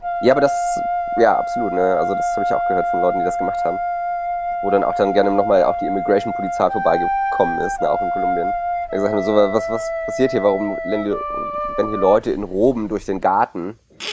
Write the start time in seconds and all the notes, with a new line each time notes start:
0.00 F5
6.66 G5
7.77 F5
8.87 E5
11.09 D5